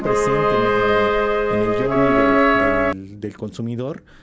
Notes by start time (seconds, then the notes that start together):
0.00 G#3 G#4 C5 D#5
1.87 C#4 C#5 E5